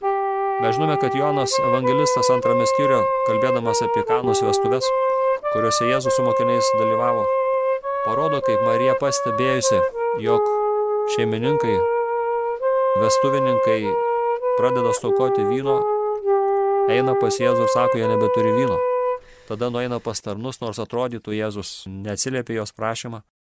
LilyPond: \new Staff \with { instrumentName = "saxophone" } { \time 4/4 \tempo 4 = 100 g'2~ g'8 c''8 b'4 | c''2 ais'8. a'16 g'4 | c''4 d''4 c''2~ | c''4 cis''4 c''4 cis''4 |
c''8 ais'8 gis'2 ais'4~ | ais'4 c''2 ais'4 | b'4 g'4 gis'4 g'4~ | g'4 c''4 b'2 | }